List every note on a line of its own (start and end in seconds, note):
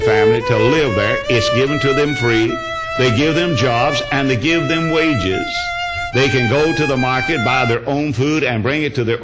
0.00 0.40 A4
0.40 0.81 B4
0.85 1.23 C#5
1.23 1.64 D5
1.66 2.05 E5
2.05 2.46 F#5
2.47 3.19 E5
3.19 4.43 D5
4.48 5.30 E5
5.30 6.12 F5
6.12 6.53 G5
6.53 6.94 G#5
6.95 7.34 G5
7.34 7.75 F5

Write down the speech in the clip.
family to live there. It's given to them free. They give them jobs and they give them wages. They can go to the market, buy their own food and bring it to their